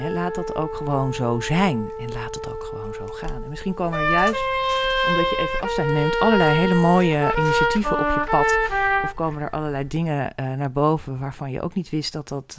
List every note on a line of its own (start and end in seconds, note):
0.00 3.91 A4
3.92 4.32 D5
4.32 5.63 C5
5.63 7.15 A#4
7.20 7.34 A4
7.34 7.78 A#4
7.83 8.27 D4
8.27 8.69 A4
8.69 9.13 G4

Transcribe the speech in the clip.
Hè. Laat dat ook gewoon zo zijn. En laat het ook gewoon zo gaan. En misschien komen er juist, omdat je even afstand neemt, allerlei hele mooie initiatieven op je pad. Of komen er allerlei dingen uh, naar boven waarvan je ook niet wist dat, dat,